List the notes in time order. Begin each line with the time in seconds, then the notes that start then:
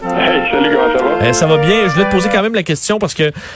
0.00 F3 C4 A4 F5
0.48 A#3 D4 A#4
0.74 D#4
0.96 A3 F4 C5
1.44 A#3 A#4 D5
1.65 G#3
1.94 G3 B4 G5
2.22 F5